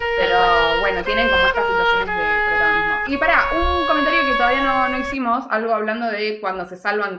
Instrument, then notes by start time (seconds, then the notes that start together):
oboe
0.00 A#4
1.05 C5
1.54 A#4
2.06 G#4
3.11 C#5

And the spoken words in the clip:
Pero bueno, tienen como estas situaciones de protagonismo. Y para, un comentario que todavía no, no hicimos, algo hablando de cuando se salvan